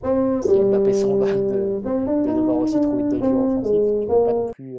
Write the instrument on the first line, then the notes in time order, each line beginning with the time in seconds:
tuba
0.03 C4
0.46 G3
1.85 C4
2.06 D4
2.27 D#4
2.72 D4
3.20 C4
3.62 G#3
4.08 A#3